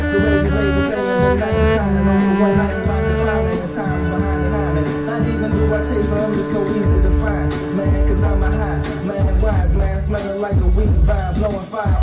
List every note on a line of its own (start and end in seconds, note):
0.00 0.45 D4
0.48 0.92 C#4
0.93 1.38 B3
1.40 1.80 A3
1.80 2.69 G3
2.72 3.62 A3
3.62 9.88 D3